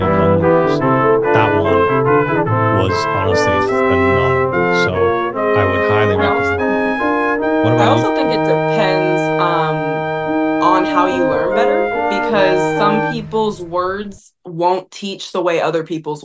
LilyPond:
<<
  \new Staff \with { instrumentName = "trumpet" } { \time 4/4 \tempo 4 = 146 e'4 g'4 a'4 b'4 | c''4 b'4 a'4 c''4 | d''4 e''2 f''4 | cis''4 dis''2 f''4 |
gis''2 g''2~ | g''1~ | g''1 | f''2 g''2 | }
  \new Staff \with { instrumentName = "horn" } { \time 4/4 b4 e'2 f'8 e'8~ | e'8 a'4 gis'8 e'4 a'4~ | a'8 g'2~ g'8 a'4 | f'4 gis'2.~ |
gis'4 ais'2.~ | ais'1~ | ais'2. c''4~ | c''4 ais'2. | }
  \new Staff \with { instrumentName = "trombone" } { \time 4/4 g4 b4 c'4 d'4 | c'8 e'8 f'8 e'16 d'16 c'4 e'4 | d'4 c'2. | ais4 c'2 cis'4 |
dis'4 f'4 dis'2~ | dis'1~ | dis'1~ | dis'4 d'4 dis'4 d'4 | }
  \new Staff \with { instrumentName = "tuba" } { \time 4/4 e4. d8 c8 a4 gis8 | a8 c8 d8 e8 a,4 a4 | b4 c'4 c4 f4 | ais4 gis2 cis'4 |
c'4 d'4 dis'2 | dis1~ | dis4 dis'4. d'8 c'8 ais8 | gis4 ais4 dis2 | }
>>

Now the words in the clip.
of Loneliness that one was honestly phenomenal. So I would highly I recommend. Also, What I about you? also think it depends um on how you learn better because some people's words won't teach the way other people's